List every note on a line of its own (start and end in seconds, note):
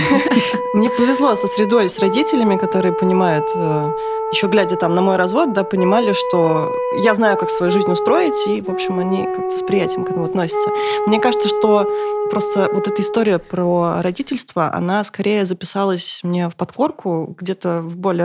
0.00 1.90 B4
1.95 5.74 A4
5.74 7.17 B4
7.19 7.62 A4
7.62 8.57 G#4
8.60 10.48 F#4
10.48 13.34 G#4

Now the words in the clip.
Мне повезло со средой, с родителями, которые понимают э, еще глядя там на мой развод, да, понимали, что я знаю, как свою жизнь устроить, и, в общем, они как-то с приятием к этому относятся. Мне кажется, что просто вот эта история про родительство, она скорее записалась мне в подкорку где-то в более